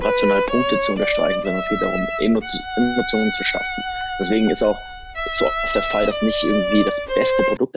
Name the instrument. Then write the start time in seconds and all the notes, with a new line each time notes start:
violin
0.01 B4
0.48 C#5
0.96 D5
1.44 E5
2.40 F#5
5.14 E5
6.10 D5
7.08 C5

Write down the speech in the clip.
rational Punkte zu unterstreichen, sondern es geht darum, Emotionen zu schaffen. Deswegen ist auch so oft der Fall, dass nicht irgendwie das beste Produkt